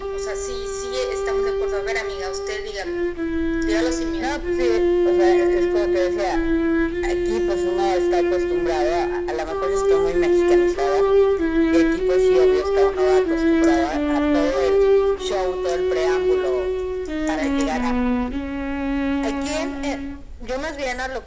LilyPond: \new Staff \with { instrumentName = "viola" } { \time 4/4 \tempo 4 = 95 g'1~ | g'8 f'8 e'2 f'4~ | f'2 e'4 f'4~ | f'2. g'4 |
f'4 g'4 e'4 fis'4 | g'8 fis'8 e'4 d'4 g'4 | fis'2. dis'8 cis'8 | b4 cis'2. | }